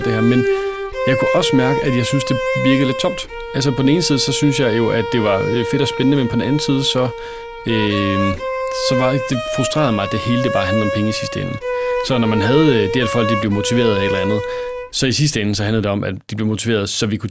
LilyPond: \new Staff \with { instrumentName = "violin" } { \time 4/4 \tempo 4 = 129 g'2 c''4 ais'4 | c''2. ais'4~ | ais'1~ | ais'1~ |
ais'8 b'8 cis''4 c''2 | dis''4 cis''2.~ | cis''4 b'4 ais'2 | cis''4 b'2. | }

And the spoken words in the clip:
det her, men jeg kunne også mærke, at jeg synes, det virkede lidt tomt. Altså på den ene side, så synes jeg jo, at det var øh, fedt og spændende, men på den anden side, så, øh, så var det frustrerede mig, at det hele det bare handlede om penge i sidste ende. Så når man havde øh, det, at folk de blev motiveret af et eller andet, så i sidste ende, så handlede det om, at de blev motiveret, så vi kunne